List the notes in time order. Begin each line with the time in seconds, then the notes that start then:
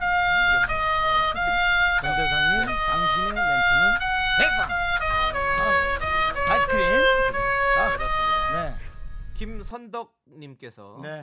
0.00 F5
0.68 D#5
1.35 F5
2.03 F#5
2.66 D#5
3.35 F5
3.99 F#5
4.68 F5
5.00 D#5
5.33 C#5
6.00 D#5
6.35 C#5
6.67 C5
7.32 C#5
7.98 D#5